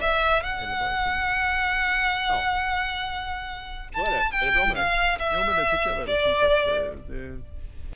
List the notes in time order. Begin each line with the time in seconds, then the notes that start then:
0.00 E5
0.42 F#5
3.93 A5
4.31 G5
4.75 F5
5.19 E5
6.07 D5